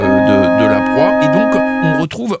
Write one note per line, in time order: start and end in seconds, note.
0.00 2.04 C4
0.00 2.03 D#4
0.00 2.04 D#5
0.00 2.04 G#5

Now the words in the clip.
euh, de, La Proie. Et donc on retrouve